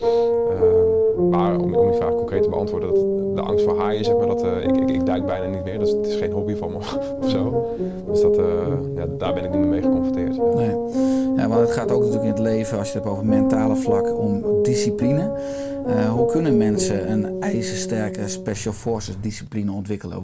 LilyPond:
\new Staff \with { instrumentName = "tuba" } { \time 4/4 \tempo 4 = 104 ais4 a4 f4 ais4 | gis4 g4 gis4 ais4 | c'4 cis'4 gis2 | cis'8 c'8 ais8 fis8 gis4 cis4 |
cis'8 d'8 c'4 ais4 c'4 | ais8 gis8 cis'2 c'4 | ais4 gis4 cis'4. b8 | ais8 gis8 fis2. | }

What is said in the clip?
Ehm, maar om, om die vraag concreet te beantwoorden, dat de angst voor haaien, zeg maar, dat, eh, ik, ik, ik duik bijna niet meer. Dat is, het is geen hobby van me of zo. Dus dat, eh, ja, daar ben ik niet meer mee geconfronteerd. Ja. Nee. Ja, want het gaat ook natuurlijk in het leven, als je het hebt over mentale vlak, om discipline. Eh, hoe kunnen mensen een ijzersterke Special Forces discipline ontwikkelen?